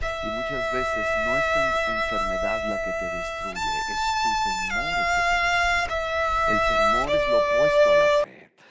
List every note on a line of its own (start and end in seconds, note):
0.02 3.55 E5
3.55 4.70 A5
4.70 5.87 F5
5.89 7.06 E5
7.07 8.24 D5